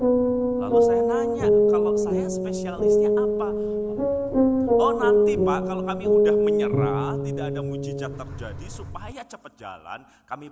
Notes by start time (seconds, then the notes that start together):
0.00 B3
0.70 A#3
1.40 G#3
2.08 F#3
2.78 G#3
3.97 C#4
4.34 C4
4.67 A#3
5.00 G#3
5.37 F#3
6.03 G#3
6.72 C#3